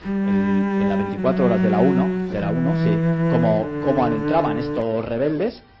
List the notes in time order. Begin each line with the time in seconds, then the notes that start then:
0.04 G3
1.17 F#3
2.41 E3
3.59 D3